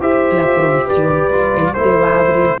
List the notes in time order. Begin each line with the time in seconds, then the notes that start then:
0.00 E4 G4 C5 E5
0.43 F4
0.85 G4 B4 D5
1.30 G3 F4
1.73 A3 E4 C5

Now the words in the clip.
la provisión, Él te va a abrir